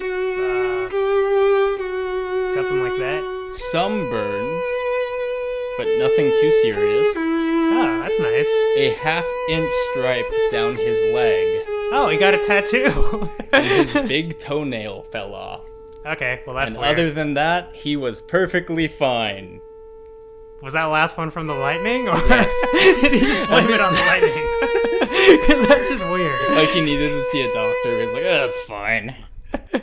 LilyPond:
\new Staff \with { instrumentName = "violin" } { \time 4/4 \tempo 4 = 67 fis'4 g'4 fis'2 | b'2~ b'8 a'4 gis'8 | e'4 a'4 b'4. a'16 gis'16 | a'4 gis'2 a'4~ |
a'1~ | a'1 | b'2 cis''4 ais'4 | b'4 cis''4 b'2 | }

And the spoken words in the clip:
Uh, something like that? Some burns, but nothing too serious. Oh, that's nice. A half inch stripe down his leg, Oh, he got a tattoo. and his big toenail fell off. Okay, well that's and weird. other than that, he was perfectly fine. Was that last one from the lightning, or Yes. did he just blame it on the lightning? Because that's just weird. Like he needed to see a doctor. He's like, oh, that's fine. But